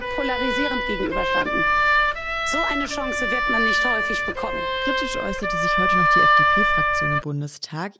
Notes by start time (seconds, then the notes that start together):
0.00 B4
1.10 C5
1.45 D5
2.14 E5
2.90 D5
4.35 C5
5.42 D5